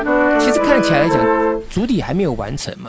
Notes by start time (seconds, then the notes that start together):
0.00 B3 D4 F#4 D5
0.34 A3
0.55 G#3 E4 B4
1.06 A3 A4 C5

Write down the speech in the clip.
其实看起来来讲，主体还没有完成嘛。。